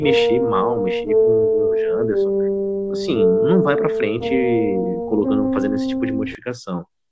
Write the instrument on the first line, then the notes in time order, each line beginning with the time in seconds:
tuba
0.01 A#3
1.05 A3
2.10 G3
3.13 A3
4.20 A#3
5.22 C4